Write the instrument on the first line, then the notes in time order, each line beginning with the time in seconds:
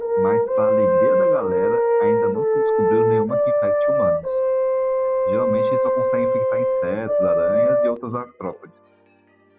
horn
0.00 A#4
0.47 C5
1.40 A#4
2.34 A4
3.29 D5
4.23 C5
7.06 D5